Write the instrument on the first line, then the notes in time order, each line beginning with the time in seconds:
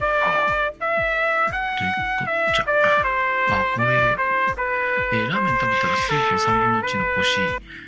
trumpet
0.00 D5
0.80 E5
1.52 F#5
2.26 E5
2.66 D5
3.03 C5
3.78 D5
4.17 C5
4.57 B4
5.33 C5
6.08 A4
6.82 B4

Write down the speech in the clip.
ああ。というこっちゃ。あこれ、えーラーメン食べたらスープを3分の1残し